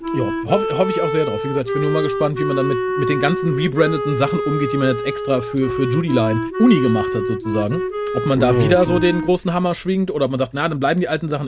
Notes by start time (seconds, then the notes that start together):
0.00 E4
0.46 A4
1.64 G4
2.32 F#4
3.72 G#4
5.58 F#4
6.04 E4
6.50 F#4
7.40 E4
7.67 F#4
7.89 G#4
8.38 F#4
8.73 E4
8.83 D#4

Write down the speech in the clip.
Ja, hoffe hoff ich auch sehr drauf. Wie gesagt, ich bin nur mal gespannt, wie man dann mit, mit den ganzen rebrandeten Sachen umgeht, die man jetzt extra für, für Judy Line Uni gemacht hat, sozusagen. Ob man da oh, wieder okay. so den großen Hammer schwingt oder ob man sagt, na, dann bleiben die alten Sachen